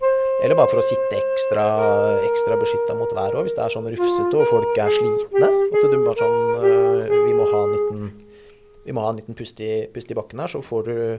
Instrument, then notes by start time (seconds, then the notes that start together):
saxophone
0.00 C5
1.74 A#4
3.94 F4
4.36 A#4
4.81 G#4
5.31 G4
5.70 G#4
6.15 A#4
6.59 G4
7.06 G#4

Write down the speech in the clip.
eller bare for å sitte ekstra, ekstra beskytta mot været òg, hvis det er sånn rufsete og folk er slitne. At du bare sånn uh, Vi må ha en liten, vi må ha en liten pust, i, pust i bakken her, så du,